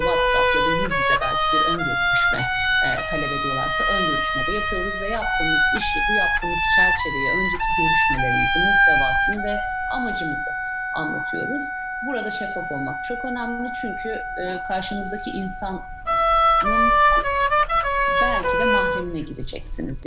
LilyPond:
\new Staff \with { instrumentName = "oboe" } { \time 4/4 \tempo 4 = 101 b'4. cis''8 dis''4 f''4 | fis''4 dis''2.~ | dis''8. fis''4 gis''4 a''4 b''16~ | b''8. a''4 g''2 fis''16~ |
fis''1~ | fis''1~ | fis''2. e''4 | d''4 cis''8 d''16 e''16 cis''4 b'4 | }